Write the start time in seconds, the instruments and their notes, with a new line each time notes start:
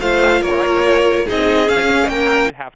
0.00 cello A3, viola F4, violin C5 F5
0.41 cello A#3, violin A#4 C#5
1.25 cello C4, viola D#4, violin G#4 D#5
1.66 viola C#4, cello C#4, violin F5
2.07 cello A#3, violin A#4 G5